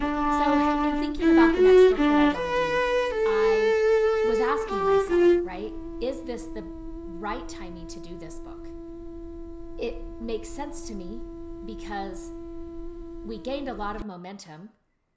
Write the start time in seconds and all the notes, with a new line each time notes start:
0.00 D4
1.21 E4
1.54 F#4
1.97 D4
2.34 B4
3.11 A4
4.68 G4
5.09 F4
5.46 E4